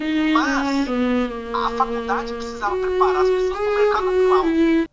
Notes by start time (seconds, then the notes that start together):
0.00 D#4
0.43 C#4
0.87 B3
1.29 A#3
2.67 F#4
3.54 G#4
3.98 F#4
4.42 E4